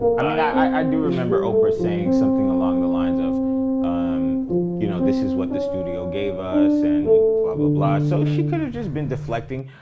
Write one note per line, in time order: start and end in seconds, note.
0.00 0.51 A#3
0.52 1.03 C4
1.03 1.28 F3
1.28 1.50 G3
1.50 1.76 A3
1.79 2.04 F3
2.04 4.47 C4
4.49 4.98 F3
4.98 5.49 C4
5.50 6.52 C#4
6.52 7.03 D4
7.04 7.54 A3
7.54 8.57 D3